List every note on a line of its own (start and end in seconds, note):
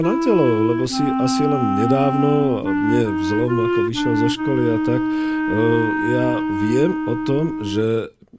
0.00 0.87 E4
0.89 2.62 C4
2.62 3.02 D4
3.02 3.46 D#4
3.46 3.89 F4
3.92 4.34 D4
4.34 7.82 D#4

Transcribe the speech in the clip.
na telo, lebo si asi len nedávno, nie v zlom, ako vyšiel zo školy a tak, e, ja viem o tom, že